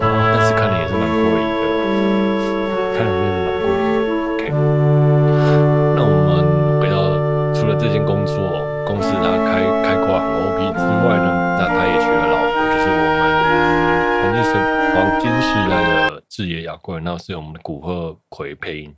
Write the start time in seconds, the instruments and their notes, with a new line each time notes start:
0.00 double bass A2, saxophone A3, oboe E4, clarinet C#5
0.89 double bass A3, saxophone E4, oboe A4
1.81 double bass G3
2.70 double bass F#3, saxophone F#4
3.59 double bass A3, saxophone G4
4.03 saxophone E4
4.47 double bass D3, saxophone F#4, clarinet D5
8.96 double bass A3, saxophone C#4, clarinet E5
10.73 double bass F3, saxophone C4, clarinet F5
11.64 double bass A#3, saxophone D4, oboe A#4
12.49 double bass D#4, saxophone D#4, clarinet G5
13.42 double bass D4, saxophone F4, clarinet G#5
14.31 saxophone D#4, double bass D#4, clarinet G5
14.77 double bass D4
15.21 double bass C4, oboe D#5, clarinet G#5
15.69 double bass G#3, oboe C5, clarinet G5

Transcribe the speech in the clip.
啊，但是看了也是蛮过瘾的啦，看了就是蛮过瘾的。OK，那我们回到 除了这间工作公司，他开开挂很 OP 之外呢，那他也娶了老婆，就是我们黄金时黄金时代的志野雅贵，那是我们的古贺葵配音。